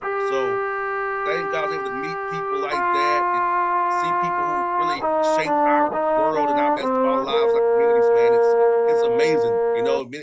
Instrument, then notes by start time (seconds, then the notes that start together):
trombone
0.02 G4
2.70 F4
5.01 D#4
5.45 D4
5.92 D#4
6.34 D4
6.81 C4
7.29 A#3